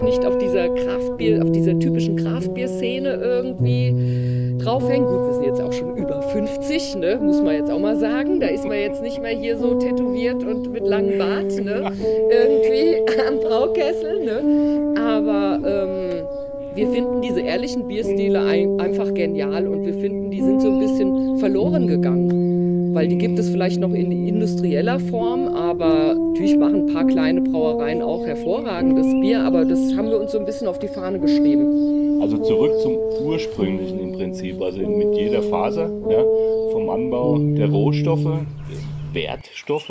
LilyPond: \new Staff \with { instrumentName = "tuba" } { \time 4/4 \tempo 4 = 50 b4 e4 fis4 b,4 | b4 cis'4 d'4 cis'4 | b4 g4 a2 | d'4 cis'4 b4 g4~ |
g4 c'4 f2~ | f4 f'8 e'8 d'8 c'8 ais4 | c'4 cis'4 d'4 a4 | fis4 gis4 a4 d4 | }